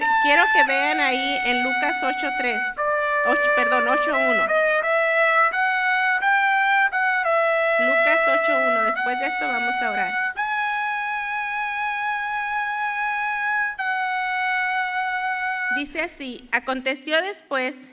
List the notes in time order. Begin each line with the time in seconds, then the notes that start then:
0.00 A5
0.67 F#5
2.76 D5
4.12 E5
4.47 D#5
4.82 E5
5.52 F#5
6.21 G5
6.91 F#5
7.24 E5
8.95 F#5
10.35 G#5
13.77 F#5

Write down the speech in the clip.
quiero que vean ahí en Lucas 8.3, perdón, 8.1. Lucas 8.1. Después de esto vamos a orar. Dice así, aconteció después